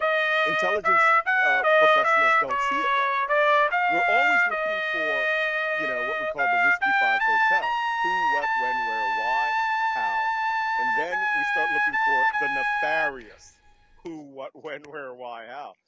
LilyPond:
\new Staff \with { instrumentName = "trumpet" } { \time 4/4 \tempo 4 = 146 dis''2 e''4 fis''4 | dis''4 e''4 cis''2 | d''4 f''2 dis''4~ | dis''2.~ dis''8 f''8~ |
f''8 g''4 a''4 ais''4.~ | ais''8 a''2.~ a''8~ | a''2. gis''4~ | gis''4 a''4 gis''2 | }